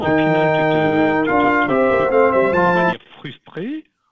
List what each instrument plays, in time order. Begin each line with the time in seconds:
0.00 tuba D#3, trombone D#4, horn A#4, trumpet G5
0.84 tuba D#4
1.26 tuba D4, trombone F4, trumpet F5
1.67 tuba C4, trombone G4, horn C5, trumpet E5
1.90 tuba A#3
2.09 tuba A3, trombone C4, trumpet F5
2.32 tuba G3, trumpet E5
2.51 tuba F3, trombone F4, trumpet A5
2.75 trombone E4